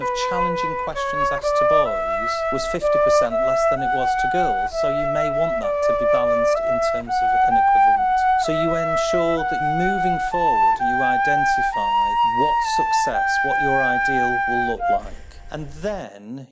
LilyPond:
\new Staff \with { instrumentName = "flute" } { \time 4/4 \tempo 4 = 128 b'2 cis''4 d''4 | e''2 d''4 e''4 | fis''2 e''2 | d''2 e''4 fis''4 |
g''4 fis''4 e''2 | fis''2 a''4 g''4~ | g''4 ais''2 a''4 | g''2.~ g''8 f''8 | }